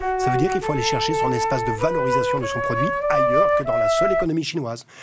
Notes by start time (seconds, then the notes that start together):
0.00 F#4
0.61 A4
1.79 B4
2.41 C#5
3.01 D5
3.64 E5